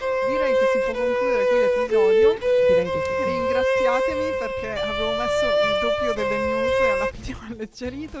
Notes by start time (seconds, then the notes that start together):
0.00 C5
0.93 B4
1.89 A4
2.41 B4
2.84 C5
4.75 D5
6.16 C5